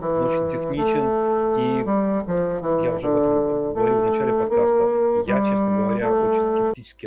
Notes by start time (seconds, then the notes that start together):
0.00 E3
0.76 A3
1.85 G3
2.27 F3
2.60 E3
3.02 D3
3.74 A3
4.49 A#3
5.27 G3
6.00 A3